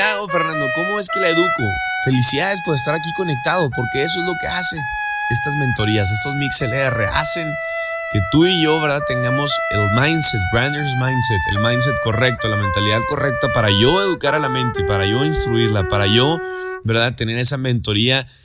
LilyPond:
\new Staff \with { instrumentName = "trumpet" } { \time 4/4 \tempo 4 = 114 b'8 cis''8 dis''4 e''4 fis''4 | gis''2. fis''4~ | fis''4 gis''2 fis''4~ | fis''8 e''8 d''8 e''2~ e''8 |
fis''4 d''4 e''4 fis''4~ | fis''8 g''8 a''4 d''4 e''8 d''8 | c''4 d''4 b'4 a'4 | g'2 fis'2 | }